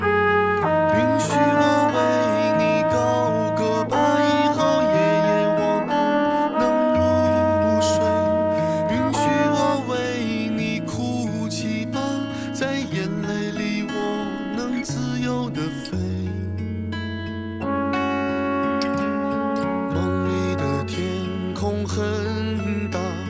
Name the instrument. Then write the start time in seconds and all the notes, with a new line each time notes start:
trombone
0.01 G#4
0.63 D#4
1.30 D4
1.93 D#4
3.93 D4
4.56 D#4
5.87 D4
6.52 D#4
9.15 D4
9.77 D#4
17.62 C#4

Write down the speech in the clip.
允许我为你高歌吧，以后夜夜我不能入睡。允许我为你哭泣吧，在眼泪能自由的飞。梦里的天空很大。